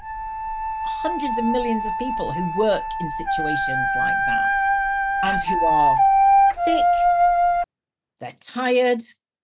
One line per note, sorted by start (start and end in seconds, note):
0.00 3.25 A5
3.25 5.43 G5
5.45 5.97 A5
5.97 6.52 G5
6.56 7.64 F5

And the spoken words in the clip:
hundreds of millions of people who work in situations like that and who are sick, they're tired,